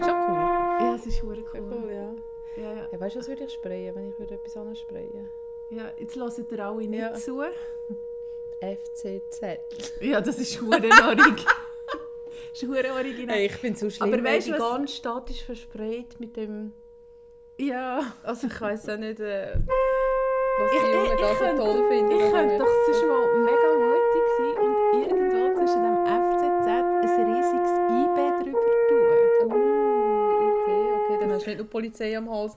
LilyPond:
\new Staff \with { instrumentName = "horn" } { \time 4/4 \tempo 4 = 61 f'4 ais'2.~ | ais'1~ | ais'1~ | ais'1~ |
ais'1 | c''2 gis'4 ais'4~ | ais'4 gis'8 fis'8 f'2~ | f'4 ais'4 gis'2 | }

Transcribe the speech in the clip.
ist schon cool. Ja, es ist cool. cool, ja. Ja, ja. Hey, weißt du, was würde ich sprayen, wenn ich würde etwas anderes sprayen ja, jetzt hört ihr alle nicht Ja. zu. FCZ. Ja, das ist hure norig. das ist original. Hey, ich es so schlimm, Aber weißt die du, was- ganz statisch versprayt mit dem... Ja. Also ich weiß auch nicht, äh, was die Ich, Jungen da so könnte, toll finden. ich könnte doch sonst mal mega mutig sein und irgendwo zwischen dem FCZ ein riesiges IB drüber tun. Uh, okay, okay. Dann hast du nicht nur die Polizei am Hals